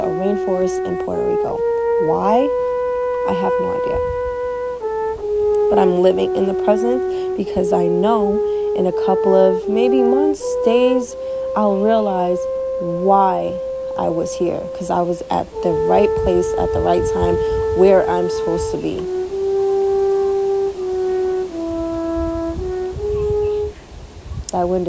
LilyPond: \new Staff \with { instrumentName = "horn" } { \time 4/4 \tempo 4 = 81 fis'4. gis'8 ais'4 b'4~ | b'2~ b'8 a'8 gis'4 | fis'2 gis'2 | a'4 g'4 b'4 c''4~ |
c''1~ | c''4 a'2.~ | a'4. fis'8 g'2 | fis'4 e'4. fis'8 gis'4 | }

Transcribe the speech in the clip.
a rainforest in Puerto Rico. Why? I have no idea but I'm living in the present because I know in a couple of maybe months, days, I'll realize why I was here because I was at the right place at the right time where I'm supposed to be. That wind